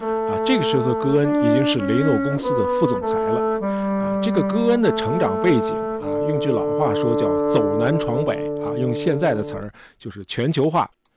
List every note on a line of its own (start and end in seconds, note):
0.00 1.20 A3
1.21 1.77 D4
1.77 2.37 C#4
2.42 3.01 B3
3.01 3.60 A3
3.60 4.80 G3
4.81 5.99 A3
5.99 9.59 D3